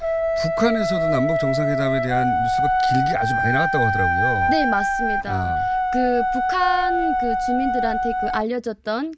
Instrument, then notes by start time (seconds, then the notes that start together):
flute
0.00 E5
2.08 F#5
3.12 G5
5.25 F#5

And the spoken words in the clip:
북한에서도 남북 정상회담에 대한 뉴스가 길게 아주 많이 나갔다고 하더라고요. 네, 맞습니다. 아. 그 북한 그 주민들한테 그 알려졌던